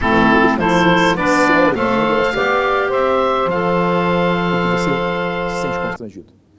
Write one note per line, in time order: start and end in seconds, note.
0.00 0.57 A3
0.00 0.59 C4
0.00 0.58 E4
0.00 0.58 A4
0.57 1.15 F3
0.57 1.17 E4
0.57 1.16 A4
0.57 1.16 C5
1.15 1.73 B3
1.15 1.75 D4
1.15 1.74 B4
1.15 1.74 D5
1.74 2.33 A3
1.74 2.33 A4
1.74 2.33 C5
1.74 2.91 F5
2.33 2.92 B3
2.33 3.51 G4
2.33 2.88 D5
2.88 3.46 C4
2.88 5.94 C5
2.88 3.50 E5
3.46 5.93 F3
3.46 5.96 F5
3.52 5.96 A4